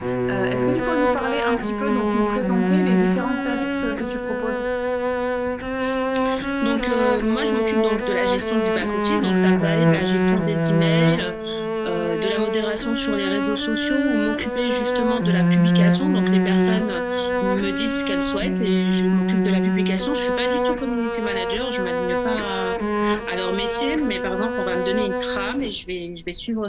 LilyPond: \new Staff \with { instrumentName = "cello" } { \time 4/4 \tempo 4 = 75 b,4 b8 ais8 gis4 fis4 | cis'4 b2 c'4 | cis'8 b8 a4 b8 a8 gis8 fis8 | e8 fis8 e4 a2 |
cis'4 d'4 b4 f4 | fis4 b4 cis'4 fis4~ | fis4 b4 ais4 b4 | ais8 gis8 ais4 b2 | }